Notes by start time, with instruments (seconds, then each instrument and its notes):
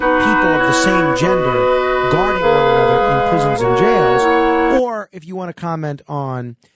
0.00 bassoon B3, clarinet D#4, oboe F#4, flute B4
0.58 clarinet E4, flute C#5
1.19 clarinet F#4, oboe B4, flute D#5
2.39 bassoon A#3, clarinet G#4, flute F5
3.00 bassoon G#3
3.56 bassoon A#3, clarinet F#4, oboe C#5, flute F#5
4.20 clarinet E4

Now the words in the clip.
people of the same gender guarding one another in prisons and jails, or if you want to comment on